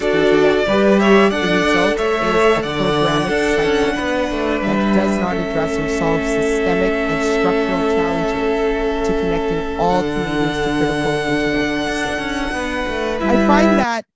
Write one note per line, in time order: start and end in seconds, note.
0.00 0.64 D4
0.00 0.64 F#4
0.00 0.65 A4
0.00 0.99 D5
0.67 1.30 G3
0.67 1.33 G4
0.67 1.00 B4
0.99 1.29 C#5
0.99 1.30 E5
1.29 1.96 D4
1.29 3.30 A4
1.29 1.95 D5
1.29 1.96 F#5
1.97 2.64 A3
1.97 2.62 C#5
1.97 2.62 E5
2.62 3.28 D3
2.62 3.27 D5
2.62 4.59 F#5
3.27 3.61 D4
3.27 5.27 D4
3.27 3.93 A4
3.62 3.95 C#4
3.95 4.30 B3
3.95 5.27 B4
4.30 4.61 A3
4.61 5.27 G3
4.61 9.88 E5
5.27 9.90 A3
5.27 9.88 C#4
5.27 12.53 A4
9.88 11.87 D3
9.88 13.19 D4
9.88 13.18 F#5
11.87 12.18 D4
12.18 12.51 C#4
12.52 12.85 B3
12.52 13.84 B4
12.87 13.20 A3
13.19 13.84 G3
13.19 13.84 E4
13.19 13.84 E5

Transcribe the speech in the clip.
schools, or networks. The result is a programmatic cycle that does not address or solve systemic and structural challenges to connecting all Canadians to critical internet services. I find that